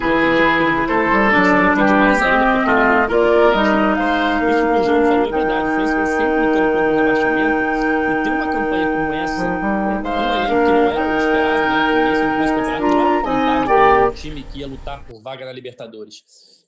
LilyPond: <<
  \new Staff \with { instrumentName = "flute" } { \time 4/4 \tempo 4 = 136 b'2 c''4 d''4 | b'4 dis''2 d''4 | dis''4 f''2. | g''1~ |
g''1~ | g''2~ g''8. f''4~ f''16~ | f''8. g''2.~ g''16~ | g''8 gis''8 ais''4 gis''4 g''4 | }
  \new Staff \with { instrumentName = "oboe" } { \time 4/4 gis'2 a'2 | g'2 f'4 ais'4~ | ais'4 c''4 ais'2~ | ais'1~ |
ais'1~ | ais'2~ ais'8. c''4 ais'16~ | ais'1~ | ais'2 dis''4 d''4 | }
  \new Staff \with { instrumentName = "clarinet" } { \time 4/4 e'2. d'4~ | d'4 c'2 f'4 | dis'2. d'4 | dis'1~ |
dis'1~ | dis'2.~ dis'8. d'16~ | d'8. dis'2.~ dis'16~ | dis'4 f'4 dis'4 g'4 | }
  \new Staff \with { instrumentName = "bassoon" } { \time 4/4 e2 a8 g8 fis4 | g4 c'4 a4 ais4 | g4 gis4 ais2 | dis1~ |
dis1~ | dis4~ dis16 f8 g4 gis4 ais16~ | ais8. dis2.~ dis16 | dis'4 d'4 c'4 ais4 | }
>>